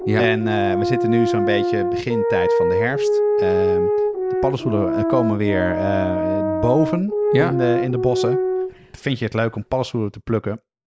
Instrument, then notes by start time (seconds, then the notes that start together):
horn
0.00 F#4
0.39 F4
2.06 A#4
2.89 G#4
4.13 F#4
4.59 E4
5.37 D#4
7.08 G#4
7.47 F4
7.87 F#4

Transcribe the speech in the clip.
Ja. En we zitten nu zo'n beetje begintijd van de herfst. De paddenstoelen eh, komen weer eh, boven Ja. in, de, in de bossen. Vind je het leuk om paddenstoelen te plukken?